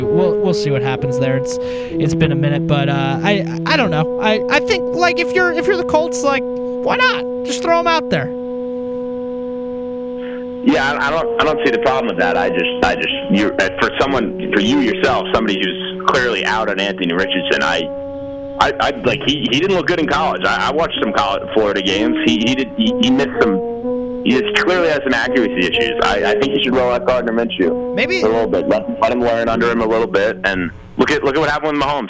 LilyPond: \new Staff \with { instrumentName = "tuba" } { \time 4/4 \tempo 4 = 63 gis4 b4 e2 | b1~ | b2.~ b8. ais16~ | ais8. b4 cis'4 fis4~ fis16~ |
fis2 cis'2 | cis4 fis4 cis'4 dis'8 cis'8 | b8 ais8 b8 gis8 cis'8 b8 ais8 gis8 | fis4 b4 cis'4 fis4 | }